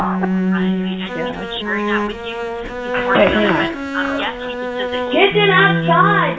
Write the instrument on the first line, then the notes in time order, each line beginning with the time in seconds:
cello
0.00 F#3
1.07 B3
1.34 A#3
1.60 G#3
2.10 A#3
2.68 B3
3.20 E4
3.73 C#4
4.23 B3
5.31 E3